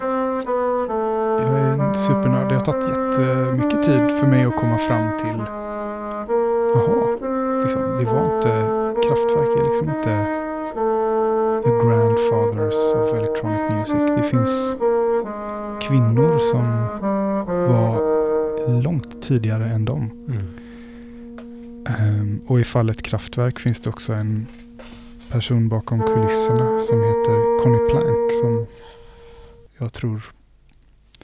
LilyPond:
\new Staff \with { instrumentName = "bassoon" } { \time 4/4 \tempo 4 = 67 c'8 b8 a4 g4 c'4 | d'4 dis'4 gis4 ais4 | c'4 a4 ais4 dis'4 | a4 ais4 dis4 dis'8 d'8 |
c'8 ais8 gis4 ais8 gis8 g8 f8 | dis4 ais2.~ | ais1~ | ais4 a4 ais2 | }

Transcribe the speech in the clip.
jag är en supernörd. Det har tagit jättemycket tid för mig att komma fram till Jaha, liksom, det var inte Kraftwerk är liksom inte the grandfathers of electronic music. Det finns kvinnor som var långt tidigare än dem. Mm. Ehm, och i fallet Kraftwerk finns det också en person bakom kulisserna som heter Conny Plank som jag tror